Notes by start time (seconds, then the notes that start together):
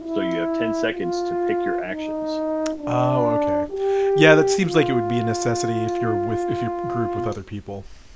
0.00 E4
0.92 F4
1.85 D#4
2.77 D4
3.68 G4
4.59 F4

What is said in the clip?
so you have 10 seconds to pick your actions. Oh, okay. Yeah, that seems like it would be a necessity if you're with if you're grouped with other people.